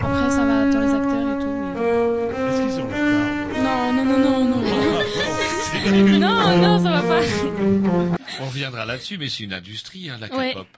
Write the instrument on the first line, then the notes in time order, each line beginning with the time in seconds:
double bass
0.01 C#4
1.75 A#3
2.31 C4
2.91 D4
3.51 D#4
4.04 C4
4.66 G#3
5.23 D#4
5.82 G3
6.43 F3
6.99 A#3
7.29 G#3
7.58 G3
7.86 F3